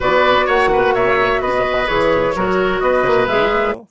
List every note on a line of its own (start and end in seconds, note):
0.00 0.47 B3
0.00 1.87 F#4
0.00 0.45 B4
0.00 0.48 D5
0.45 1.40 A#3
0.45 0.69 C#5
0.45 0.95 F#5
0.72 0.94 B4
0.94 1.41 C#5
0.94 1.41 E5
1.40 1.87 B3
1.40 2.35 B4
1.40 1.87 D#5
1.87 2.35 E3
1.87 2.34 G#4
1.87 2.80 C#5
2.35 2.81 F#3
2.35 3.28 F#4
2.35 2.82 A#4
2.80 3.04 B3
2.80 3.74 B4
2.80 3.26 D#5
3.06 3.27 A#3
3.27 3.73 G#3
3.27 3.74 G#4
3.27 3.74 E5